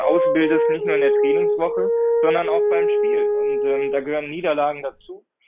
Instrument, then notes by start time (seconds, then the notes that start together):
horn
0.00 C5
0.39 A#4
0.78 G#4
1.64 A#4
2.41 G#4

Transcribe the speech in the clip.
ausbildest, nicht nur in der Trainingswoche, sondern auch beim Spiel. Und ähm, da gehören Niederlagen dazu.